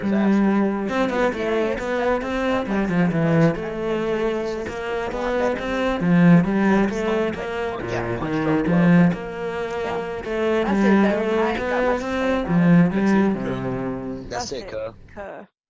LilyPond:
\new Staff \with { instrumentName = "cello" } { \time 4/4 \tempo 4 = 135 g2 c'8 b8 a4 | b4 c'4 g8 f8 e4 | a2~ a8 ais4 b8~ | b8 c'4 f4 g4 a8~ |
a8 ais4 ais,4 dis4 f8~ | f8 ais2~ ais8 a4 | g4 a4 b4 c'4 | f4 g4 c2 | }